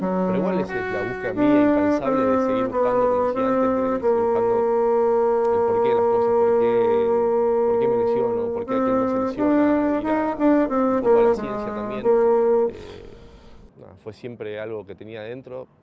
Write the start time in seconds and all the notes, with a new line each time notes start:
0.00 F#3
0.67 F#4
1.34 D4
2.03 C4
2.71 B3
3.33 C4
4.01 A#3
8.66 C4
9.36 D4
10.02 D#4
10.38 D4
10.68 C4
11.03 A#3
11.35 G#3
12.02 A#3